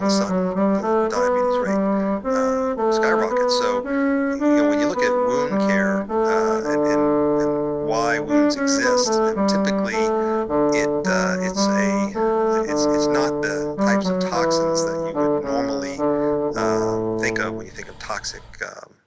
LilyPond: \new Staff \with { instrumentName = "bassoon" } { \time 4/4 \tempo 4 = 109 g8 fis8 g8 a8 b4 g4 | c'4 a4 b4 cis'4 | d'4 b4 g4 a4 | d2. d'8 cis'8 |
b8 a8 g4 a4 d4 | fis4 g4 a4 d4~ | d4 g8 fis8 e4. d8 | cis4 d4 a,2 | }